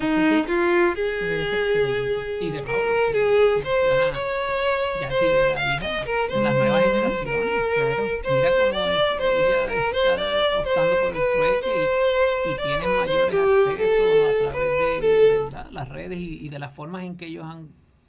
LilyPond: \new Staff \with { instrumentName = "violin" } { \time 4/4 \tempo 4 = 124 dis'4 f'4 gis'2~ | gis'4. ais'4 gis'4 c''8~ | c''8 cis''2 c''4 f''8 | dis''8 ais'8 c''2 ais'4~ |
ais'4 c''4 d''4 c''4 | ais'8 c''8 d''4 c''4 b'4 | c''2 d''8 b'8 c''8 g'8~ | g'8 a'4. b'4 a'4 | }